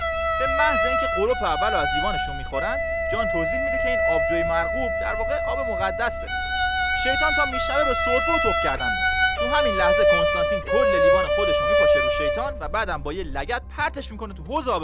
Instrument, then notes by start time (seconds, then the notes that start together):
violin
0.00 E5
1.29 F#5
2.52 E5
6.26 F#5
7.51 E5
8.79 F#5
9.37 D5
10.67 C#5
11.26 D5